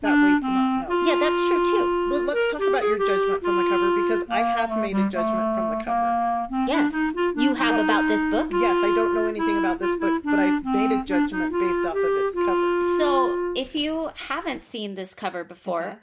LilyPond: \new Staff \with { instrumentName = "clarinet" } { \time 4/4 \tempo 4 = 141 d'4 c'4 f'2~ | f'4. ais'8 g'8 gis'8 g'4 | f'2 ais4 a8 g8 | a4.~ a16 ais4. c'8 d'16~ |
d'16 dis'8 f'8 d'8 dis'2~ dis'16 | f'2 e'4 f'8 e'8 | d'4 c'4 d'8 dis'8 f'4 | g'4 f'2. | }